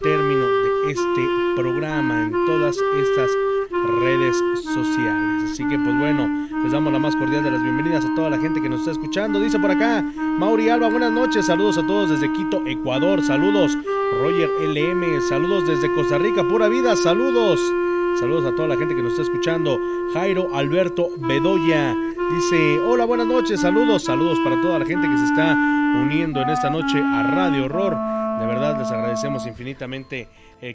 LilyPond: \new Staff \with { instrumentName = "clarinet" } { \time 4/4 \tempo 4 = 65 g'4 f'4 dis'8 f'8 g'4 | f'4 dis'4 d'4 dis'4~ | dis'2 d'4 dis'4~ | dis'2 d'4 g'4 |
f'1~ | f'2. e'4 | f'4 e'8 d'8 e'4 d'4~ | d'8 b8 cis'4 a2 | }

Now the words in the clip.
término de este programa en todas estas redes sociales. Así que pues bueno, les damos la más cordial de las bienvenidas a toda la gente que nos está escuchando. Dice por acá Mauri Alba, buenas noches, saludos a todos desde Quito, Ecuador, saludos. Roger LM, saludos desde Costa Rica, pura vida, saludos. Saludos a toda la gente que nos está escuchando. Jairo Alberto Bedoya dice, hola, buenas noches, saludos, saludos para toda la gente que se está uniendo en esta noche a Radio Horror. De verdad les agradecemos infinitamente eh,